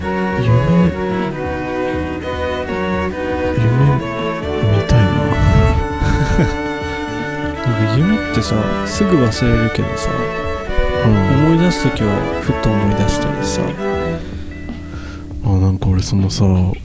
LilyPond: <<
  \new Staff \with { instrumentName = "violin" } { \time 4/4 \tempo 4 = 135 cis''2. b'4~ | b'4 dis''4 cis''4 b'4~ | b'4 cis''4 d''2 | e''4 fis''2.~ |
fis''4 e''4 fis''4 e''4~ | e''4 fis''4 e''2 | d''4 e''4 fis''4 e''8 d''16 e''16 | cis''4 d''4 b'4 e''4 | }
  \new Staff \with { instrumentName = "saxophone" } { \time 4/4 ais'4 b'4 ais'4 fis'4~ | fis'4 b'4 ais'4 fis'4 | e'2 fis'8 g'8 a'4~ | a'1~ |
a'2 d''2 | cis''4 d''4 cis''2 | b'4 a'2 gis'4 | a'2. g'4 | }
  \new Staff \with { instrumentName = "cello" } { \time 4/4 fis'4 gis'4 fis'8 e'8 dis'4~ | dis'4 fis'2 dis'4 | b4 a2 d'4~ | d'8 cis'8 d'2.~ |
d'4 e'4 d'4 b'4 | a'1 | fis'4 e'4 d'8 cis'8 b4 | e'4 d'2 b4 | }
  \new Staff \with { instrumentName = "cello" } { \time 4/4 fis4 e4 fis4 b,4~ | b,4 b4 fis4 b4 | gis4 a4 d8 e8 fis8 d8 | a4 d2. |
d'4 cis'4 b8 a8 g4 | a4 d'4 a2 | b4 cis'4 d'4 e'4 | a8 g8 fis8 d8 g8 fis8 g8 e8 | }
>>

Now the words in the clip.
夢夢見たいな。なんか夢ってさすぐ忘れるけどさ、い出す時はふと思い出したりさ、あなんか俺そのさ